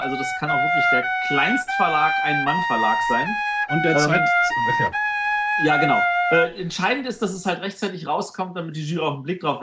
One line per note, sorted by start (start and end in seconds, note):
0.00 0.41 F#5
0.46 1.02 F5
1.02 1.63 F#5
1.67 2.46 G5
2.46 3.25 A#5
3.25 3.66 G#5
3.68 4.09 F#5
4.11 4.50 F5
4.50 4.90 A#5
4.92 5.69 G#5
5.69 6.50 F5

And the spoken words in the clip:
Also das kann auch wirklich der Kleinstverlag, ein Mann-Verlag sein. Und der Ähm, Zeit. Ja. Ja, genau. Äh, entscheidend ist, dass es halt rechtzeitig rauskommt, damit die Jury auch einen Blick drauf